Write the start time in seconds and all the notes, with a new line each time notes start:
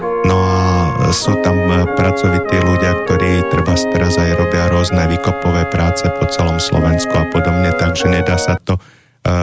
0.00 A#3 F4 A#4 C#5
1.20 C4 D#4 G#4 D#5
1.85 C#4 F5
2.44 G#3 C4 D#5
3.06 A#3 C#4 C#5
3.36 G4
3.65 C4 D#4 G#4 D#5
4.27 G#3 G#4 C5
4.88 C#4 C#5 F5
6.73 C4 D#5
7.33 C#4 C#5 F5
7.65 B3
7.95 A#3 C#4 F#5
8.28 D#4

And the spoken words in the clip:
No a sú tam e, pracovití ľudia, ktorí treba teraz aj robia rôzne výkopové práce po celom Slovensku a podobne, takže nedá sa to, e,